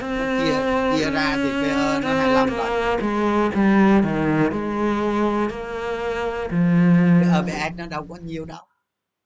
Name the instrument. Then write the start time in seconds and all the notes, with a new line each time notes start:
cello
0.00 C4
1.02 C#4
2.02 C4
2.48 A#3
3.01 G#3
3.54 G3
4.03 D#3
4.51 G#3
5.50 A#3
6.50 F3